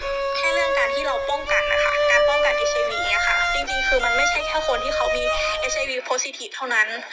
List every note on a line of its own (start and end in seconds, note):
0.01 1.46 C#5
1.46 2.91 D5
2.91 3.64 F5
3.67 3.99 G5
3.99 4.36 F5
4.39 5.85 D#5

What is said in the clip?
แค่เรื่องการที่เราป้องกันนะคะ การป้องกัน HIV เนี่ยค่ะ จริงๆ คือมันไม่ใช่แค่คนที่เขามี HIV positive เท่านั้น